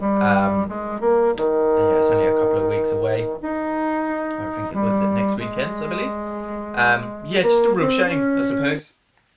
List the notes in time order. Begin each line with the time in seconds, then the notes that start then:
0.00 G3
0.68 G#3
1.00 A#3
1.36 D#3
3.42 D#4
4.73 G3
5.38 G#3
7.41 A#3
7.79 C4
8.06 C#4